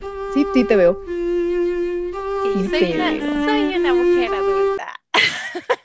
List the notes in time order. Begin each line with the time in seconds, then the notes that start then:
0.02 G4
1.06 F4
2.12 G4
2.66 F4
2.91 D#4
3.19 D4
3.73 F4
4.26 G4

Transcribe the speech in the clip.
sí, sí te veo. Sí, soy, una, soy una mujer adulta.